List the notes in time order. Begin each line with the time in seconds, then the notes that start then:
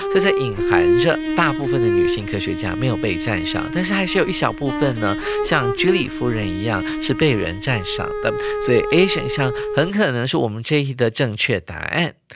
0.00 G4
0.57 F4
1.08 D#4
1.63 F4
2.20 D#4
4.66 D4
4.96 D#4
5.21 G#4
5.49 G4
5.77 F4
6.06 D#4
7.70 G#4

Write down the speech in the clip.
所以这隐含着大部分的女性科学家没有被赞赏，但是还是有一小部分呢，像居里夫人一样是被人赞赏的。所以 A 选项很可能是我们这一题的正确答案。